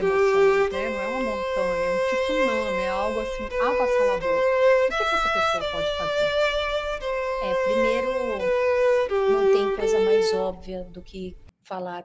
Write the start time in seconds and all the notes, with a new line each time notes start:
0.00 G4
0.71 C5
3.50 B4
4.20 C5
4.90 E5
5.60 D5
7.00 C5
8.39 B4
9.08 G4
9.80 A4